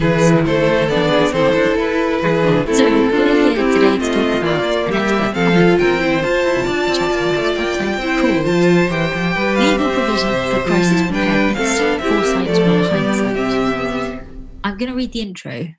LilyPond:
<<
  \new Staff \with { instrumentName = "violin" } { \time 4/4 \tempo 4 = 135 b'4 c''4 d''4 c''4 | b'2 a'2 | g'4 dis''4 d''4 e''4 | f''4 g''4 a''2~ |
a''4 g''2 a''4 | g''4. f''8 e''2 | a''4 g''4 f''4 e''4 | d''2 e''2 | }
  \new Staff \with { instrumentName = "violin" } { \time 4/4 gis'4 a'4. gis'8 a'4~ | a'4 gis'4 e'4 f'4 | e'4 f'2 g'4 | a'4 ais'8 c''4. d''4~ |
d''2 c''2~ | c''4 b'4 c''2~ | c''4 b'4 a'4 g'4 | a'4 g'2. | }
  \new Staff \with { instrumentName = "viola" } { \time 4/4 e'2 d'4 e'4~ | e'4. d'8 c'4 d'4 | c'2 ais2 | c'8 f'4 e'8 f'2~ |
f'2 e'4 f'4 | g'1 | f'8 e'8 d'4 c'8 d'8 e'8 c'8 | a8 d'8 b4 c'4 b4 | }
  \new Staff \with { instrumentName = "cello" } { \time 4/4 e4 a4 b4 c'8 d'8 | e'4 e4 a4 d'4 | c'4 a4 ais4 g4 | f4 c'4 f'8 e'8 d'8 c'8 |
ais8 a8 ais8 g8 c'4 f4 | e8 f8 g4 c'4 c4 | f4 g4 a8 b8 c'8 ais8 | f4 g4 c2 | }
>>